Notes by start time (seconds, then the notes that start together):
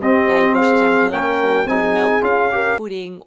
0.00 C4 G4 D#5
0.54 G#4 F5
1.11 A#3 C#4 A#4 G5
1.65 C4 D#4 G#4 G#5
2.21 C#4 F4 F5
2.51 G4 A#4